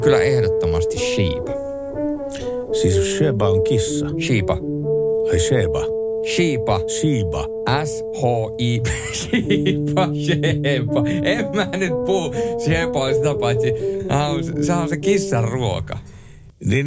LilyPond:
\new Staff \with { instrumentName = "tuba" } { \time 4/4 \tempo 4 = 124 a2 b4 cis'4 | d'8 cis'8 b8 a8 g4 a4 | d8 e8 fis8 d8 a2~ | a1~ |
a2.~ a8 d8~ | d2~ d8 d'4 cis'8~ | cis'8 b4 ais4 b8 a8 gis8 | a8 g8 fis8 e8 d4 g4 | }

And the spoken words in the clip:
kyllä ehdottomasti Shiba. Siis Sheba on kissa. Shiba. Ai Sheba. Shiba. Shiba. S-H-I... Shiba, Sheba. En mä nyt puhu Sheba sitä paitsi. Ah, Se on se kissan ruoka. Niin,